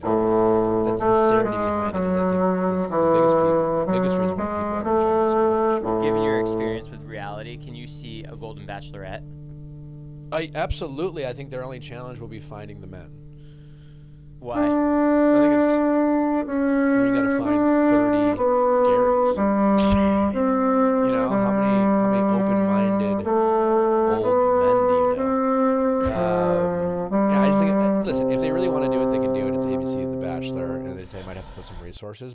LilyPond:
\new Staff \with { instrumentName = "bassoon" } { \time 4/4 \tempo 4 = 62 a,4 a8 gis8 fis4 e4 | fis8 gis8 a4 a,4 d4~ | d1~ | d2. d'4~ |
d'4 cis'4 d'4 b4 | g4 c'4 g2 | a4 b4 c'4 f4 | g4 c2. | }